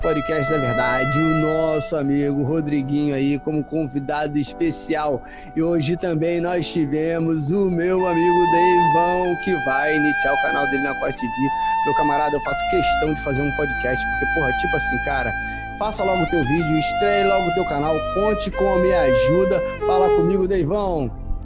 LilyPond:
\new Staff \with { instrumentName = "violin" } { \time 4/4 \tempo 4 = 94 e''2. fis''4~ | fis''1~ | fis''1~ | fis''8 a''2 g''4.~ |
g''4. a''2 f''8~ | f''8 g''2.~ g''8~ | g''4 f''8 g''16 gis''16 f''2 | dis''4 c''2 gis'4 | }